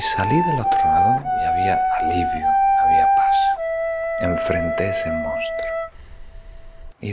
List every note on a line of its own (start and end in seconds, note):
0.00 0.59 A5
0.61 1.20 G5
1.22 2.39 F#5
2.39 3.56 G5
3.56 5.91 E5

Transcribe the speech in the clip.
salí del otro lado y había alivio, había paz. Enfrenté ese monstruo. Y